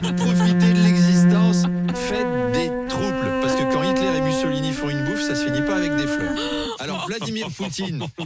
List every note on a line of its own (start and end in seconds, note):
0.00 1.91 F3
1.92 2.87 B3
2.87 4.75 C4
4.75 6.65 D4